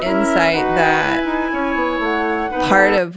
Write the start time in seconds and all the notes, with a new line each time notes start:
0.00 C#4 E4 A#4 E5
0.51 D#4 F#4 B4 F#5
1.00 E4 G#5
1.25 D#4
1.52 C#4 C#5
1.74 B3
1.98 A3 F#5
2.49 B3 D#4 B4
2.76 A4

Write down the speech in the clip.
insight that part of